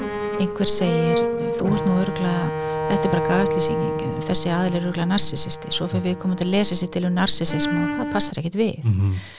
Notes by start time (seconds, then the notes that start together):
0.00 G#3
0.83 A#3
1.67 D#3
7.48 D4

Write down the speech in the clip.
einhver segir, þú ert nú örgla þetta er bara gaslýsinging þessi aðil er örgla narsisisti, svo fyrir við komum til að lesa sér til um narsisism og það passar ekkit við Mm.